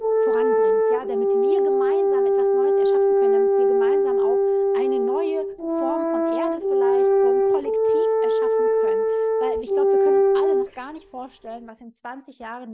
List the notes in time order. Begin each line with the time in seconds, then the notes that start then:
0.00 A4
1.03 G4
5.58 E4
6.60 G4
7.63 A4
9.67 G4